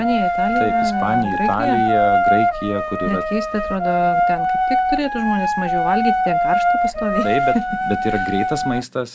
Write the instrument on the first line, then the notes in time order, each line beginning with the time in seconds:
flute
0.00 F5
0.90 F#5
1.23 G#5
1.59 F#5
1.88 F5
2.51 D#5
3.78 F5
4.35 F#5
5.03 G#5
5.66 F#5
6.27 F5
6.94 D#5
7.23 F5
7.54 F#5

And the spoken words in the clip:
Ispanija, Italija. Taip, Ispanija, Graikija. Italija, Graikija, kur yra. Net keista atrodo, ten kaip tik turėtų žmonės mažiau valgyti, ten karšta pastoviai. Taip, bet, bet yra greitas maistas.